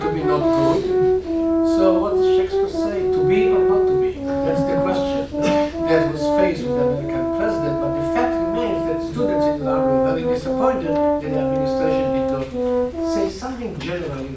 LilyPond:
\new Staff \with { instrumentName = "horn" } { \time 4/4 \tempo 4 = 144 gis'8 fis'8 e'4 fis'4 e'4~ | e'4 fis'4 g'8 e'8 fis'4~ | fis'2 cis'2~ | cis'8. d'4 e'4 d'4 b16~ |
b8. e'2.~ e'16~ | e'2 d'4 c'4~ | c'8 b8 c'4 d'4 c'4~ | c'2 b4 e'4 | }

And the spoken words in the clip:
to be not good. So what does Shakespeare say? To be or not to be? That's the question that was faced with the American president. But the fact remains that students in Iran were very disappointed that the administration did not say something general in